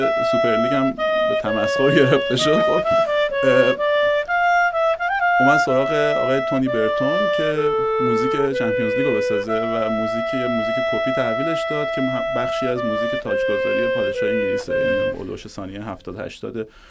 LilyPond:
\new Staff \with { instrumentName = "clarinet" } { \time 4/4 \tempo 4 = 127 e''2 dis''4 cis''4~ | cis''4 dis''4 e''8 d''8 cis''4 | d''4 f''4 e''8 f''16 g''16 f''4 | e''2 d''2 |
a'2 b'2 | e''1~ | e''2. d''4 | c''2 b'4 c''4 | }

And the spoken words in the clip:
سوپرلیگ هم به تمسخر گرفته شد. خب اومد سراغ آقای تونی بریتن که موزیک چمپیونز لیگ رو بسازه و موزیک موزیک کپی تحویلش داد که بخشی از موزیک تاجگذاری پادشاه انگلیسه. یعنی اولاش ثانیه 70 80